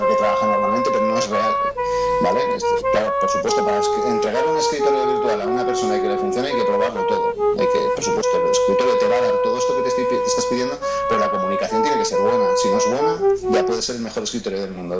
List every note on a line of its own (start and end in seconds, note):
0.00 1.29 C5
1.29 1.72 C#5
1.75 2.59 B4
2.59 2.80 A#4
2.81 3.03 C5
3.03 3.43 C#5
3.43 4.29 G#4
4.31 4.75 A#4
4.75 5.39 G#4
5.39 6.47 F#4
6.48 6.91 B4
6.93 7.34 A#4
7.34 7.55 G#4
7.55 7.98 B4
8.00 8.20 A#4
8.20 10.79 B4
10.79 11.65 C#5
11.67 12.10 A4
12.10 12.95 B4
12.95 13.16 A4
13.16 13.38 G4
13.38 13.81 F#4